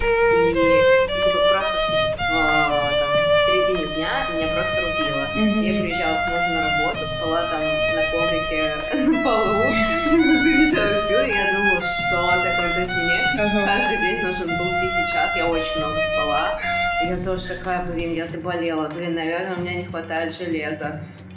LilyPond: \new Staff \with { instrumentName = "violin" } { \time 4/4 \tempo 4 = 112 ais'4 c''4 d''4 dis''4 | f''4 d''2 dis''4~ | dis''2. f''4~ | f''4 dis''2.~ |
dis''4 e''2 fis''4 | dis''4 gis''4 f''2 | fis''4 gis''2 f''4~ | f''4 dis''2 f''4 | }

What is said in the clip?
и, и типа просто в, в, там, в середине дня меня просто рубило. Mm-hmm. Я приезжала к мужу на работу, спала там на коврике на полу, типа заряжала силы, я думала, что такое. То есть мне uh-huh. каждый день нужен был тихий час, я очень много спала. И я тоже такая, блин, я заболела, блин, наверное, у меня не хватает железа.